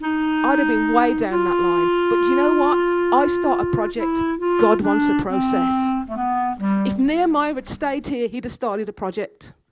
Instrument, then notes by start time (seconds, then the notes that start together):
clarinet
0.00 D#4
1.28 F4
3.96 E4
4.38 F4
4.80 D4
5.28 C4
6.07 A3
6.15 B3
6.56 G3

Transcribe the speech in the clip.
I'd have been way down that line. But do you know what? I start a project. God wants a process. If Nehemiah had stayed here, he'd have started a project.